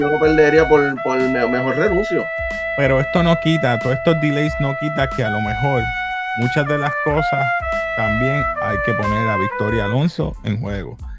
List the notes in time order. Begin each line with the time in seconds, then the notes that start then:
0.00 F#5
0.96 E5
5.23 F#5
6.65 D5
7.16 F5
7.61 E5
8.55 D5
9.03 C5
9.50 B4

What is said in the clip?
yo no perdería por, por mejor renuncio. Pero esto no quita, todos estos delays no quita que a lo mejor muchas de las cosas también hay que poner a Victoria Alonso en juego.